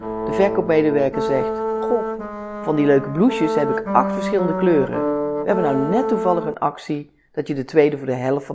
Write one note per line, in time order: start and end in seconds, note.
0.00 1.07 A2
1.12 2.18 A3
2.18 3.27 G#3
3.27 3.81 A3
3.85 4.35 G3
4.35 4.90 F#3
4.90 5.45 D3
5.47 6.54 A3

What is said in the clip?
de verkoopmedewerker zegt: Goh, van die leuke blouses heb ik acht verschillende kleuren. We hebben nou net toevallig een actie dat je de tweede voor de helft van